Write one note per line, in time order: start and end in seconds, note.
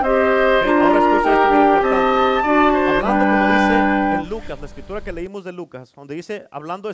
0.00 0.60 C4
0.00 0.63 G4
0.00 0.91 C5
0.00 0.63 D#5
0.63 1.23 D4
0.63 1.23 F4
0.63 1.24 A#5
0.91 1.81 A#4
1.23 1.49 D#4
1.23 2.43 G4
1.23 1.82 G5
1.49 1.79 D4
1.81 2.42 C4
1.81 2.42 D#5
1.81 3.02 A5
2.43 3.03 D4
2.43 3.04 F#4
2.43 2.73 D5
2.73 3.03 C5
3.03 4.23 G3
3.03 4.27 D4
3.03 4.24 B4
3.03 4.26 G5